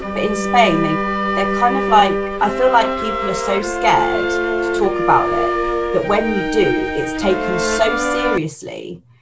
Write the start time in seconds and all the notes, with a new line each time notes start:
0.00 G3 G4 B4 D5
2.39 C4 C5 E5
3.01 A#3
3.60 A3 F4 F5
4.80 A#3 A#4 D5
6.02 D#4 G5
7.21 A3 C5 F5
7.80 B3 D4 D5